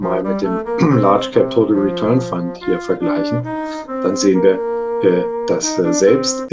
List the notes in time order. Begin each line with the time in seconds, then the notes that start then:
0.01 F3
0.23 G3
0.43 A3
0.65 A#3
0.89 C4
1.31 C3
1.72 F3
2.60 F4
2.99 D4
3.43 D#4
3.86 C4
4.33 A#3
5.62 D#4
5.83 D4
6.04 C4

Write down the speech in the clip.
mal mit dem Large Cap Total Return Fund hier vergleichen, dann sehen wir, äh, dass äh, selbst